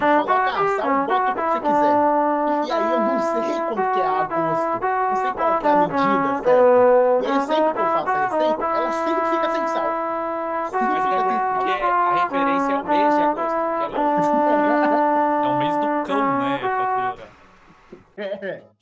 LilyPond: \new Staff \with { instrumentName = "trombone" } { \time 4/4 \tempo 4 = 112 d'8 fis'8 g'8 cis'8 fis'8 e'8 d'4~ | d'4 e'2 fis'4 | e'4 fis'4 e'8 d'8 cis'4 | b4. cis'8 dis'8 e'8 fis'8 dis'8 |
e'1 | fis'2 f'4 cis'4 | d'4 e'4 d'2~ | d'2 cis'4 fis'4 | }